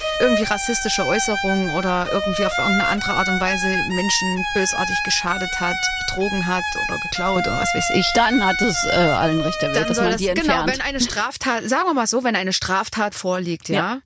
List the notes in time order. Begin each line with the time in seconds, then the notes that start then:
0.00 D#5
0.42 G5
2.05 D#5
2.50 F5
2.97 F#5
3.44 G#5
3.90 A#5
4.36 G#5
5.27 F#5
6.20 G#5
7.13 F5
8.28 F#5
8.73 F5
9.20 D#5